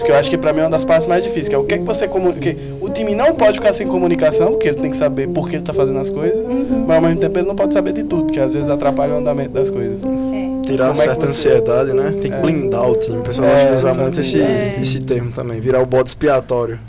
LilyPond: \new Staff \with { instrumentName = "tuba" } { \time 4/4 \tempo 4 = 126 ais8 c'8 cis'8 c'8 ais4 gis8 f8 | cis'4 cis4 cis'4 c'8 ais8 | c'4 a4 c'4 f4 | g4 a8 b8 c'4 g4 |
d'4 dis'4 d'8 c'8 b4 | g4 c'2 ais4 | a4 g4 f8 g8 a8 b8 | c'4 f4 g4 c4 | }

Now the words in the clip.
Porque eu acho que para mim é uma das partes mais difíceis, que é o que é que você comunica. O time não pode ficar sem comunicação, porque ele tem que saber por que ele está fazendo as coisas, uhum. mas ao mesmo tempo ele não pode saber de tudo, porque às vezes atrapalha o andamento das coisas. É. Tirar Como é certa que você- ansiedade, né? Tem que É. blindar o time. O pessoal É, gosta de usar muito esse. É. esse termo também. Virar o bode expiatório.